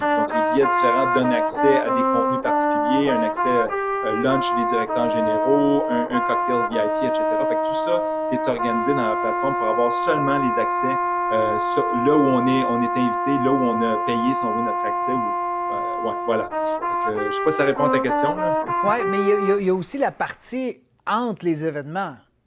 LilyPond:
\new Staff \with { instrumentName = "trombone" } { \time 4/4 \tempo 4 = 98 d'8 dis'8 f'4 dis'8 d'8 c'4 | d'4 dis'8 f'8 g'4 f'4 | dis'2 f'4 dis'4~ | dis'2 f'2~ |
f'1~ | f'1~ | f'2. dis'8 f'8 | g'4 c'8 d'8 dis'8 f'8 g'4 | }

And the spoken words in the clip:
Donc les billets différents donnent accès à des contenus particuliers, un accès lunch des directeurs généraux, un, cocktail VIP, etc. Fait que tout ça est organisé dans la plateforme pour avoir seulement les accès là où on est, on est invité, là où on a payé, si on veut, notre accès ou euh, voilà. je ne sais pas si ça répond à ta question. Oui, mais il y, a aussi la partie entre les événements.